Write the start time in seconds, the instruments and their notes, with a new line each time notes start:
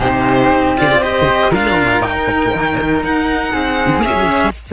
0.00 cello C3 D#4, flute G4, violin C5
0.49 cello C4
0.77 cello F4, violin D5
1.00 cello G4, flute C5, violin D#5
1.50 cello D4 F4, flute A#4, violin F5
2.00 cello D#4, violin G5
2.54 cello D#3
3.03 cello D#4, violin F#5
3.52 cello C4, flute G#4
4.03 cello C#4, violin E5